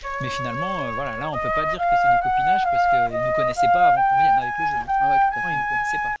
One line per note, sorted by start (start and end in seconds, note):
0.03 1.31 C#5
1.31 1.75 D#5
1.77 2.21 F5
2.21 2.65 F#5
2.65 3.09 F5
3.10 3.54 D#5
3.56 3.96 F5
3.96 4.39 G5
4.39 4.83 G#5
4.87 5.30 G5
5.30 6.16 G#5